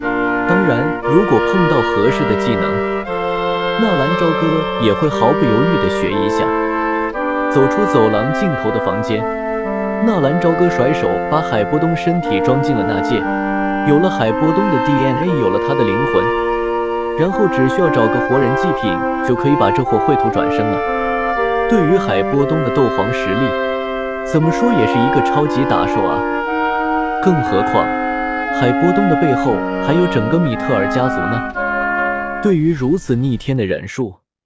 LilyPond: <<
  \new Staff \with { instrumentName = "flute" } { \time 4/4 \tempo 4 = 59 ais'4 d''4 e''4 f''4 | d''2 c''4 d''4 | e''2 f''2~ | f''4 g''4 a''4 ais''4~ |
ais''4 g''2 a''8 g''8 | f''2 e''2 | f''8 g''8 gis''4 fis''2 | f''4 dis''2 cis''4 | }
  \new Staff \with { instrumentName = "oboe" } { \time 4/4 f'4 ais'2 c''4~ | c''4 ais'4 a'4 g'4~ | g'4 a'2. | ais'2 c''4 d''4~ |
d''4 c''2. | d''2 c''2 | ais'4 b'8 ais'4. gis'4~ | gis'4 ais'4 gis'8 fis'8 f'4 | }
  \new Staff \with { instrumentName = "clarinet" } { \time 4/4 d'4 f'4 g'4 a'4~ | a'4 g'4 e'4 d'4 | c'1 | d'2 dis'4 f'4~ |
f'4 e'8 f'8 g'8 e'8 f'8 g'8 | a'4 g'2. | f'2 dis'2 | cis'2 c'4 gis4 | }
  \new Staff \with { instrumentName = "bassoon" } { \time 4/4 ais,4 ais4 g4 f4 | fis4 g4 a4 b4 | c'8 b8 a8 g8 f2 | ais8 a8 g4 c'4 ais4~ |
ais4 c'8 d'8 e'8 c'8 f'8 e'8 | d'8 c'8 ais8 g8 c'2 | cis'4 d'4 dis'4 c'4 | cis'4 fis4 gis4 cis4 | }
>>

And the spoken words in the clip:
当然，如果碰到合适的技能，纳兰朝歌也会毫不犹豫的学一下。走出走廊尽头的房间，纳兰朝歌甩手把海波东身体装进了那戒。有了海波东的 DNA，有了他的灵魂，然后只需要找个活人祭品，就可以把这货绘图转生了。对于海波东的斗皇实力，怎么说也是一个超级打手啊！更何况海波东的背后还有整个米特尔家族呢。对于如此逆天的忍术，